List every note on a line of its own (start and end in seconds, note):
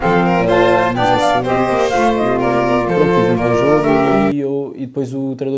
0.00 0.48 F3
0.00 0.46 C4
0.00 0.25 A4
0.00 0.46 F5
0.25 0.47 A#4
0.46 0.94 F4
0.46 0.95 F4
0.46 0.95 C5
0.46 0.94 A5
0.94 1.43 B3
0.94 1.42 D4
0.94 1.42 D5
0.94 1.18 G5
1.20 1.44 F5
1.42 1.69 C4
1.42 1.90 G4
1.42 2.38 C5
1.42 1.89 D#5
1.69 1.93 A#3
1.89 2.41 A3
1.89 3.82 F4
1.89 2.13 F5
2.16 2.40 D#5
2.39 2.88 A#3
2.39 2.87 A#4
2.39 2.88 D5
2.88 3.35 F3
2.88 3.36 A4
2.88 3.36 C5
3.35 3.81 A#3
3.35 4.32 A#4
3.35 3.83 D5
3.81 4.05 A3
3.81 4.32 G4
3.81 4.31 E5
4.09 4.32 G3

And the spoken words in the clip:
Uh, nos Açores, eu pronto, fiz um bom jogo e, eu, e depois o treinador